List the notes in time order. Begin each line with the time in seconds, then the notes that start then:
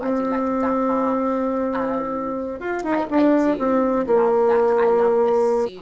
0.00 C4
2.59 F4
2.83 D#4
3.10 D4
3.58 C4
4.06 A#3